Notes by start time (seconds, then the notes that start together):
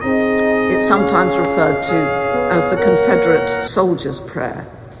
0.00 C4 D#4 G#4 D#5
0.91 C#4 F5
1.83 G#4 C#5
2.32 B3
2.76 A#3 A#4 F#5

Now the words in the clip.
It's sometimes referred to as the Confederate Soldier's Prayer,